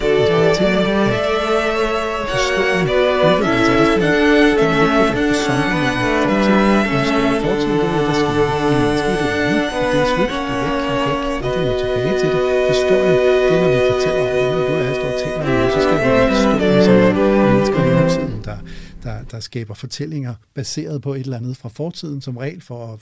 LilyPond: <<
  \new Staff \with { instrumentName = "violin" } { \time 4/4 \tempo 4 = 105 d''2 e''2 | fis''4 d''4 e''4 fis''4 | e''4 fis''2 e''4~ | e''4 fis''2.~ |
fis''1 | dis''1~ | dis''2. e''4~ | e''4 d''8 c''8 b'4 c''4 | }
  \new Staff \with { instrumentName = "violin" } { \time 4/4 a'4 d''2 cis''4~ | cis''4 b'4 a'2~ | a'2 b'2 | a'1~ |
a'4 b'4 cis''2 | b'1~ | b'2. g'4 | c''8 b'8 a'4 g'2 | }
  \new Staff \with { instrumentName = "viola" } { \time 4/4 fis'8 g'8 a'2. | fis'2 e'4 d'4 | cis'4 d'2. | cis'4 d'2.~ |
d'2 cis'2 | fis'1~ | fis'2. e'8 d'8 | c'4 d'2 c'4 | }
  \new Staff \with { instrumentName = "cello" } { \time 4/4 d8 e8 fis8 g8 a2 | ais4 b4 cis'4 d'4 | a4 d'8 cis'8 b8 a8 g4 | a4 d2. |
d'4 b4 ais2 | b1~ | b2. c'8 b8 | a8 g8 fis4 g4 e4 | }
>>